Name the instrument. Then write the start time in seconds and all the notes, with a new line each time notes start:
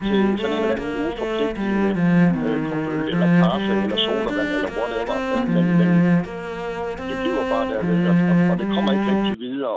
cello
0.00 G3
0.38 A3
0.78 A#3
1.17 A3
1.56 G3
1.95 F3
2.34 D#3
3.11 F3
3.51 G3
3.90 A3
4.28 D4
4.68 A#3
5.07 C4
5.47 F3
6.24 A#3
6.97 C4
7.81 F3
8.57 G3